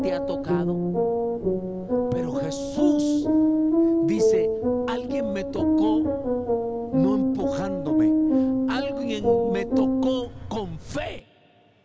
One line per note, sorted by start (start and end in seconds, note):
0.00 0.46 C#4
0.48 0.94 F3
0.94 1.40 A#3
1.43 1.89 F#3
1.89 2.32 B3
2.32 2.75 C#4
2.75 3.22 D4
3.25 3.71 D#4
3.71 4.17 E4
4.17 4.62 A3
4.62 5.09 B3
5.09 5.55 C#4
5.57 6.03 D#4
6.04 6.24 C#4
6.24 6.46 B3
6.46 6.92 A#3
6.92 7.38 C4
7.41 7.86 C#4
7.86 8.30 D#4
8.30 8.75 C4
8.75 9.21 C#4
9.23 9.69 A#3
9.70 10.17 C4